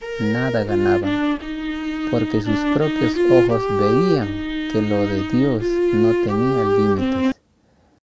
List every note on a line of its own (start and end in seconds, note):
0.01 0.68 A#4
0.68 1.03 F4
1.03 1.38 D4
1.41 2.45 D#4
2.45 2.80 D4
2.80 3.15 D#4
3.15 3.49 F4
3.49 4.19 G4
4.20 5.59 D#4
5.59 6.28 F4
6.28 6.97 G4
6.97 7.32 C4